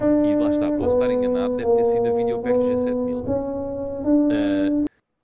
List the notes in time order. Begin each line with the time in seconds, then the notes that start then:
0.00 D4
0.81 B3
1.63 A#3
2.43 B3
3.26 C#4
4.04 D4